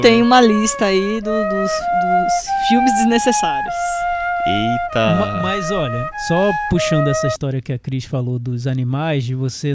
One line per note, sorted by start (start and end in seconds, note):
0.00 1.22 C#5
1.22 1.80 D#5
1.80 2.41 F5
2.46 3.07 G5
3.07 3.67 G#5
3.67 4.88 F5
4.88 6.11 D#5
6.11 6.73 G#5
6.74 7.35 D#5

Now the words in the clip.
tem uma lista aí do- dos, dos filmes desnecessários. Eita. Ma- Mas olha, só puxando essa história que a Cris falou dos animais, de você